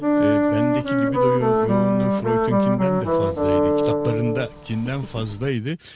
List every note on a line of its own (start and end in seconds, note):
0.00 0.83 D4
0.84 1.11 C#4
1.12 1.39 B3
1.39 1.67 A3
1.67 2.22 G3
2.23 2.49 A3
2.49 2.77 G3
2.78 3.04 F#3
3.04 3.32 E3
3.35 4.46 D3